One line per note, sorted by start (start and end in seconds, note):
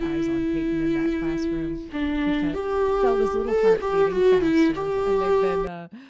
0.00 1.89 E4
1.93 2.53 D4
2.53 3.47 G4
3.47 3.79 A4
3.81 4.11 G4
4.11 4.41 F#4
4.41 4.73 E4
4.75 5.67 G4